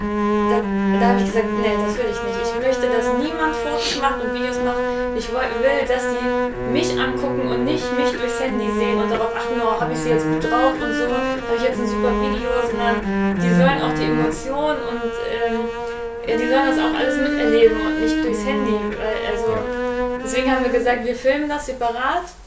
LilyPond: \new Staff \with { instrumentName = "cello" } { \time 4/4 \tempo 4 = 92 gis4 g4 gis4 ais4 | b4 ais4 b2 | ais4 b4 b,2 | b8 ais8 gis4 ais4 dis4 |
dis'8 d'8 c'8 ais8 gis4 ais8 gis8 | g8 f8 dis4 ais2~ | ais4 dis'4 d'4 dis'4 | gis4 ais4 b4 c'4 | }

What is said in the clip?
Da, da habe ich gesagt, nee, das will ich nicht. Ich möchte, dass niemand Fotos macht und Videos macht. Ich will, dass die mich angucken und nicht mich durchs Handy sehen und darauf achten, oh, habe ich sie jetzt gut drauf und so, habe ich jetzt ein super Video, sondern die sollen auch die Emotionen und ähm, ja, die sollen das auch alles miterleben und nicht durchs Handy. Also ja. deswegen haben wir gesagt, wir filmen das separat